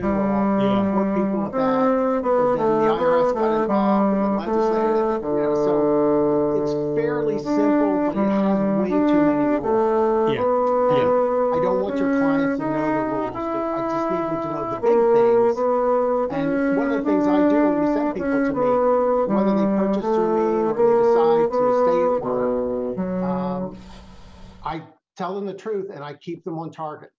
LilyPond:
\new Staff \with { instrumentName = "bassoon" } { \time 4/4 \tempo 4 = 81 g2 c'4 b8 a8 | b8 a8 g4 a4 d4~ | d2 d'4 g4 | d'4 a4 b2 |
cis'4 dis'4 e'2 | ais4 b4 cis'4 d'4~ | d'8 cis'8 b4 g4 a4 | ais4 b4 b,4 fis4 | }